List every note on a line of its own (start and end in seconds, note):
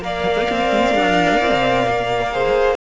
0.00 0.47 A#3
0.00 2.31 A#4
0.00 2.33 D5
0.00 2.75 F5
0.50 0.94 C4
0.94 1.40 D4
1.40 1.86 C4
1.86 2.75 A#3
2.31 2.75 G#4
2.31 2.75 C5